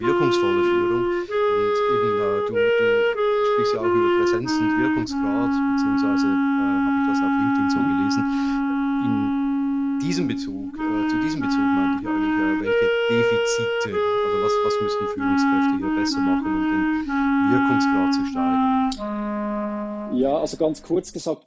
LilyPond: \new Staff \with { instrumentName = "clarinet" } { \time 4/4 \tempo 4 = 95 f'2 gis'2 | ais'4 gis'4 f'4 dis'4 | cis'1~ | cis'1~ |
cis'4 dis'4 cis'4 dis'4 | ais'2 gis'2 | cis'4 dis'8 cis'8 dis'4 cis'4~ | cis'4 c'4 gis2 | }